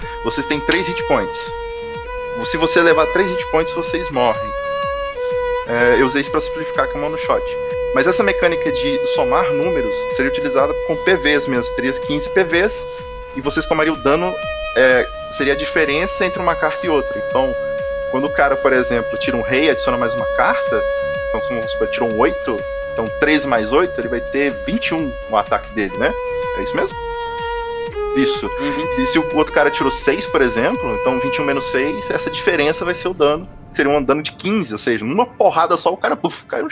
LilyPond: \new Staff \with { instrumentName = "violin" } { \time 4/4 \tempo 4 = 58 ais'2 b'2 | cis''4 b'8 ais'8 b'2~ | b'1~ | b'4 dis''2 cis''4~ |
cis''1~ | cis''1~ | cis''4 b'4 ais'4 gis'8 b'8~ | b'8 ais'8 b'2. | }